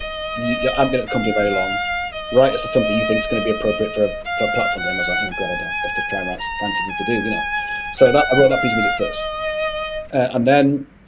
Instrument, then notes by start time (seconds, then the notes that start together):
violin
0.00 D#5
1.07 F5
2.11 D#5
4.25 F5
4.77 F#5
5.31 G#5
6.38 A#5
6.89 G#5
7.97 F#5
8.50 F5
8.99 D#5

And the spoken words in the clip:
You, I haven't been at the company very long. Write us something you think is going to be appropriate for a, for a platform game." I was like, "Oh God, I have to try and write, find something to do," you know. So that I wrote that piece of music first, uh, and then